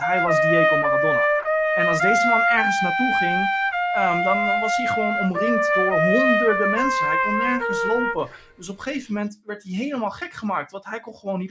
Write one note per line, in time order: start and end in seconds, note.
0.00 0.27 F5
0.27 0.83 D#5
0.83 1.41 D5
1.44 1.99 D#5
1.99 2.57 F5
2.57 3.71 G5
3.71 5.30 F5
5.34 5.90 D5
5.90 6.48 D#5
6.48 6.76 D5
6.76 7.60 C5
7.60 8.18 A#4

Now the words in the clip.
hij was Diego Maradona. En als deze man ergens naartoe ging, um, dan was hij gewoon omringd door honderden mensen. Hij kon nergens lopen. Dus op een gegeven moment werd hij helemaal gek gemaakt, want hij kon gewoon niet